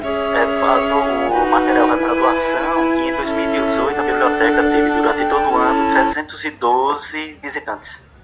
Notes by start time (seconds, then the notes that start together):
0.00 C#4 G#4 C#5 E5
1.28 D#4 F#4 B4 F#5
1.93 E4 G#5
3.24 C#4 A4 E5
3.86 D4 F#5
5.18 G5
5.48 C#4 E4 A5